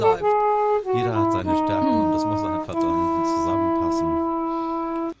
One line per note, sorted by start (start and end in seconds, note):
0.00 0.15 A4
0.19 0.81 G#4
0.82 1.10 F#4
1.10 1.41 E4
1.41 2.65 D#4
2.69 5.13 E4